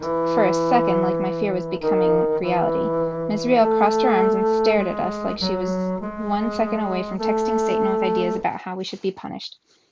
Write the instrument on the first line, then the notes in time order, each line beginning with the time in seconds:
bassoon
0.00 E3
1.81 D#3
2.41 E3
3.60 A3
4.76 G#3
5.41 F#3
6.00 G#3
7.18 A3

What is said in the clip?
for a second like my fear was becoming reality. Ms. Riel crossed her arms and stared at us like she was one second away from texting Satan with ideas about how we should be punished.